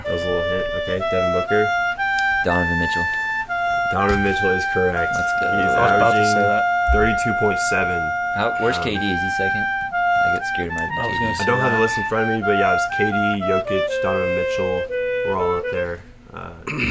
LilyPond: \new Staff \with { instrumentName = "clarinet" } { \time 4/4 \tempo 4 = 121 d''2 e''4 f''4 | g''4 a''2 f''4 | g''2 f''2~ | f''1~ |
f''2 g''2 | f''4 g''8 a''8 ais''4 a''4~ | a''8 g''8 f''4 g''8 f''8 e''8 d''8 | c''2 b'4 a'8 b'16 c''16 | }